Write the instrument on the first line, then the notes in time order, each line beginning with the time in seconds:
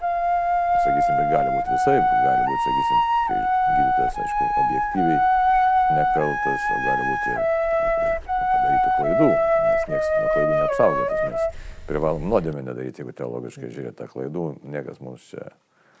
flute
0.00 F5
1.64 F#5
2.46 A#5
3.28 F#5
4.14 G#5
4.95 F#5
6.18 G#5
7.36 E5
8.26 F#5
9.03 E5
9.87 D#5
10.68 C#5
11.08 D#5
11.31 E5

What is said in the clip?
sakysim, ir gali būti visai, gali būti, sakysim, kai gydytojas, aišku, objektyviai nekaltas, o gali būti ir, ir padarytų klaidų, nes niekas nuo klaidų neapsaugotas, mes privalom nuodėmę nedaryti, jeigu teologiškai žiūrėtų klaidų, niekas mums čia.